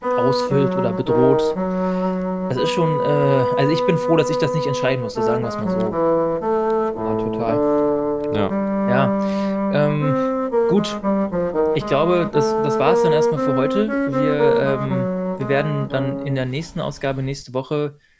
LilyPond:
\new Staff \with { instrumentName = "bassoon" } { \time 4/4 \tempo 4 = 117 b4 fis4 dis4 fis4~ | fis4 b2.~ | b2 a8 gis8 fis8 e8~ | e8 a4 a,4 d4.~ |
d8 g2. c'8~ | c'8 ais8 gis8 g8 f8 dis8 gis4 | a4 ais4 c'4 cis'8 c'8 | ais8 gis8 fis4 gis4 cis4 | }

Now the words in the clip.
ausfüllt oder bedroht. Das ist schon, äh, also ich bin froh, dass ich das nicht entscheiden musste, sagen wir es mal so. Ja, total. Ja. Ja. Ähm, gut. Ich glaube, das, das war es dann erstmal für heute. Wir, ähm, wir werden dann in der nächsten Ausgabe nächste Woche